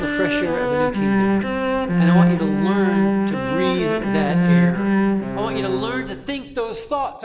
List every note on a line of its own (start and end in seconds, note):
0.00 0.45 D4
0.45 0.93 B3
0.94 1.41 G3
1.42 1.88 C4
1.88 2.35 F3
2.39 3.32 G3
3.32 3.77 C4
3.77 4.01 A3
4.03 4.27 G3
4.27 4.74 F3
4.75 5.20 G3
5.20 6.15 C3